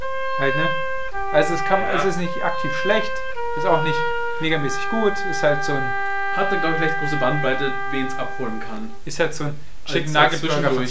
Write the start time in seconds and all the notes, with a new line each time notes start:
0.00 C5
1.12 G4
2.22 C5
3.34 A#4
4.48 G4